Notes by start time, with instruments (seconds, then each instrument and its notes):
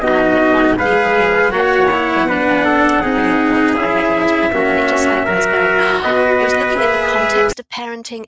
0.00 tuba B3, cello D#4, trumpet F#4 D#5
0.77 tuba G#3, cello G#4, trumpet B4 F5
1.51 tuba A#3, cello F#4, trumpet C#5 F#5
1.91 cello E4
2.24 tuba B3, cello D4, trumpet B4
2.64 trumpet A4
3.01 tuba C4, cello D#4, trumpet G#4
3.76 tuba C#4, cello E4, trumpet E5
4.52 tuba A#3, cello C#4, trumpet F#4
5.24 tuba F#3, cello F#4, trumpet A#4
6.02 tuba B3, trumpet B4 D#5
6.75 tuba A#3, cello G#4, trumpet E5
7.15 tuba G#3